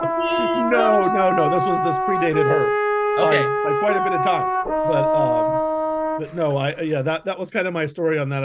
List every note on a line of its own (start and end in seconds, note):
0.00 0.75 E4
0.75 2.31 F#4
2.32 3.87 G#4
3.87 4.65 F#4
4.68 6.23 D#4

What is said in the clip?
the no, no, no. This was this predated her, okay, by, by, quite a bit of time. But um, but no, I yeah, that that was kind of my story on that.